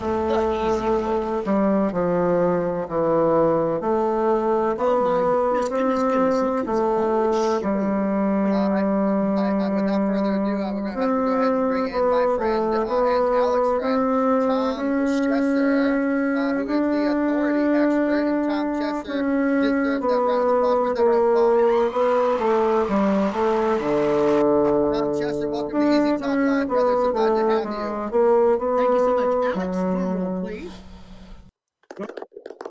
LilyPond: \new Staff \with { instrumentName = "bassoon" } { \time 4/4 \tempo 4 = 63 a4. g8 f4 e4 | a4 b4 c'4 a4 | g2.~ g8 c'8~ | c'8 b8 a8 b4 c'4 cis'8~ |
cis'4. d'2~ d'8 | cis'4 b4 ais4 b8 a8 | g8 a8 d2 d'8 cis'8 | b8 a8 gis8 ais8 b4 fis4 | }